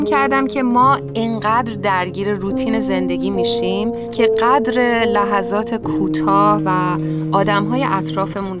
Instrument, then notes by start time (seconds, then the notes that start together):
tuba
0.00 G#3
0.81 C#3
2.49 C4
3.33 A#3
4.15 A3
4.98 A#3
5.84 D#3